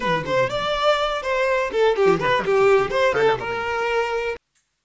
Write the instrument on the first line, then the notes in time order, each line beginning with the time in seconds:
violin
0.00 B4
0.25 C5
0.49 D5
1.22 C5
1.72 A4
1.96 G4
2.19 B4
2.45 G4
2.90 C5
3.13 A4
3.39 A#4